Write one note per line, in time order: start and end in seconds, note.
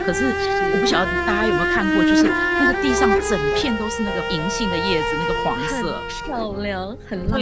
0.00 0.91 G4
0.94 1.80 F4
1.80 2.25 D#4
2.28 2.73 F4
2.73 3.19 G4
3.19 3.62 G#4
3.62 6.34 A#4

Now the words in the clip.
可是我不晓得大家有没有看过，就是那个地上整片都是那个银杏的叶子，那个黄色，漂亮，很浪漫。